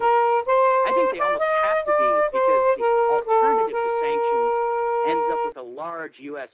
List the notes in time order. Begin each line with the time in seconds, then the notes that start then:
0.00 A#4
0.46 C5
1.18 D5
1.38 D#5
1.84 D5
2.32 C5
2.77 A#4
3.24 A4
3.71 A#4